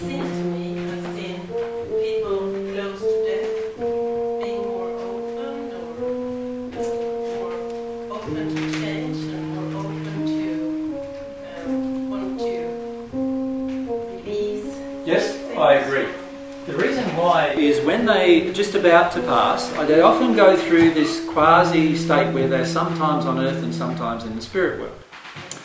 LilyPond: \new Staff \with { instrumentName = "tuba" } { \time 4/4 \tempo 4 = 80 f2 ais8 a8 g4 | a4 ais2. | b4 ais2 dis4~ | dis4. dis'4 cis'4 c'8~ |
c'8 ais4 c'4 ais8 gis8 cis'8~ | cis'2.~ cis'8 a8 | gis8 fis4 b4 e'4.~ | e'8 e2.~ e8 | }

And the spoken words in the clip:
seems to me I've seen people close to death being more open or uh, more open to change and more open to uh, want to release? Yes, I agree. The reason why is when they just about to pass, uh, they often go through this quasi state where they're sometimes on earth and sometimes in the spirit world.